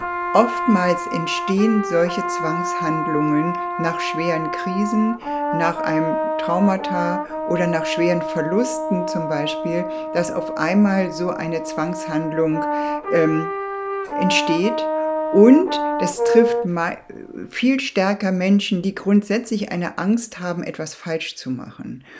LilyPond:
\new Staff \with { instrumentName = "trombone" } { \time 4/4 \tempo 4 = 115 f'2. g'4 | f'1~ | f'2 d'4 dis'4~ | dis'4 d'4 dis'2~ |
dis'1~ | dis'1 | d'4 g'2 d'4 | dis'2 d'4 ais4 | }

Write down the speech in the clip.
Oftmals entstehen solche Zwangshandlungen nach schweren Krisen, nach einem Traumata oder nach schweren Verlusten zum Beispiel, dass auf einmal so eine Zwangshandlung ähm, entsteht Und das trifft viel stärker Menschen, die grundsätzlich eine Angst haben, etwas falsch zu machen